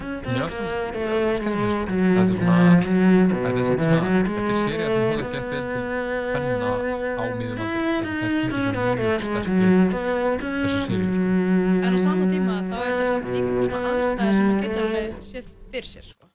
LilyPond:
\new Staff \with { instrumentName = "cello" } { \time 4/4 \tempo 4 = 127 cis'8 c'8 ais4 a4 gis4 | fis4 f4 fis4 b,4 | e8 fis8 gis4 a4 b4~ | b1 |
e'4 dis'4 cis'8 b8 a8 gis8 | fis4 b4 cis'4 fis4~ | fis2. b4 | b,4 b4 g4 a4 | }